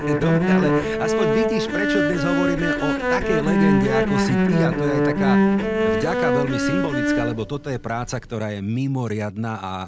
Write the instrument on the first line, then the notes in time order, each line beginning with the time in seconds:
cello
0.00 D3
0.21 E3
0.41 F#3
0.62 D3
0.82 A3
1.70 D4
2.15 C#4
2.60 D4
2.79 C#4
3.00 B3
3.22 A3
3.44 G3
3.85 A3
4.07 G3
4.29 F#3
4.50 E3
4.74 D3
5.15 G3
5.61 A3
6.03 B3
6.49 C#4
6.89 D4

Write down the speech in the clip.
Dobre, ale aspoň vidíš, prečo dnes hovoríme o takej legende ako si ty a to je aj taká vďaka veľmi symbolická, lebo toto je práca, ktorá je mimoriadná a